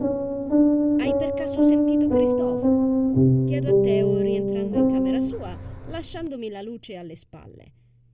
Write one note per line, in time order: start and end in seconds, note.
0.00 0.50 C#4
0.50 1.02 D4
1.05 1.56 C#4
1.56 2.09 D4
2.10 2.62 B3
2.62 3.14 C4
3.15 3.66 C3
3.66 4.71 G3
4.74 5.27 C4